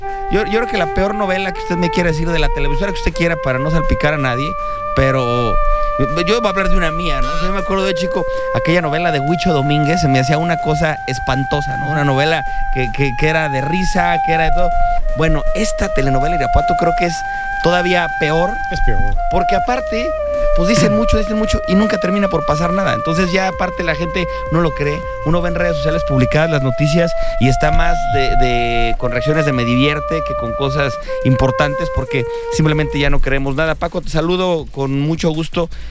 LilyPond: \new Staff \with { instrumentName = "flute" } { \time 4/4 \tempo 4 = 58 g'4. a'8 ais'4 c''4 | d''2.~ d''8 c''8~ | c''8 f''2 g''4.~ | g''8 gis''4 g''8 f''8 dis''4 f''8~ |
f''8 g''2 f''8 dis''8 d''8~ | d''8 dis''4 d''4 c''4.~ | c''8 d''4 e''4 f''4. | dis''8 d''4. c''4 ais'4 | }